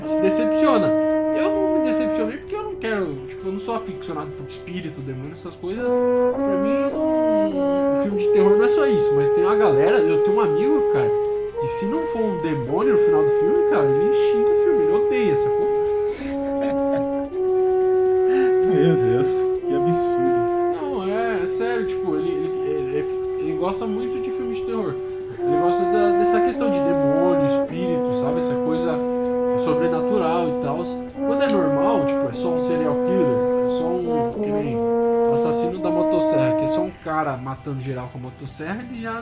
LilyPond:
\new Staff \with { instrumentName = "horn" } { \time 4/4 \tempo 4 = 52 dis'2 fis'2~ | fis'4 b8 cis'8 dis'8 cis'8 gis'4~ | gis'2 ais'4 gis'4~ | gis'2 cis'4 fis'4~ |
fis'4 f'4 fis'2~ | fis'2 f'4 cis'4 | b2. cis'4 | b4. ais16 gis16 ais4 dis'4 | }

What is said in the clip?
Se decepciona. Eu não me decepcionei porque eu não quero, tipo, eu não sou aficionado por espírito, demônio, essas coisas. Pra mim, não, não- filme de terror não é só isso, mas tem uma galera, eu tenho um amigo, cara, que se não for um demônio no final do filme, cara, ele xinga o filme, ele odeia, sacou? Meu Deus, que absurdo. Não, é, é sério, tipo, ele, ele, ele, ele gosta muito de filmes de terror. Ele gosta da- dessa questão de demônio, espírito, sabe? Essa coisa sobrenatural e tal. Quando é normal, tipo, é só um serial killer, é só um, que nem assassino da motosserra, que é só um cara matando geral com a motosserra, ele já